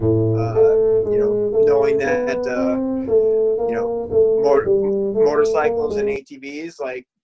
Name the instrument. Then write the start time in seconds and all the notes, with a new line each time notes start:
tuba
0.00 A2
0.54 A3
1.04 G#3
1.52 A3
2.06 B3
2.55 C4
3.07 A3
3.58 A#3
4.11 A3
4.64 G3
5.14 A3
5.62 A#3
5.89 G#3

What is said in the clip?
uh, you know, knowing that uh, you know, motor, motorcycles and ATVs like